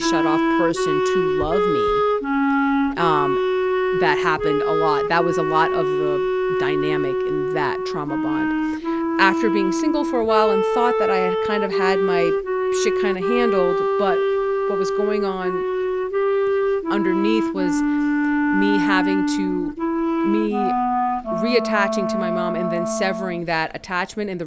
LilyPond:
\new Staff \with { instrumentName = "clarinet" } { \time 4/4 \tempo 4 = 82 e'4 fis'4 gis'4 cis'4 | fis'2 gis'4 fis'4~ | fis'2. dis'4 | e'2 a'2 |
g'4 fis'4 g'2~ | g'4 fis'4 g'4 e'4 | d'2. e'4 | b4 a2. | }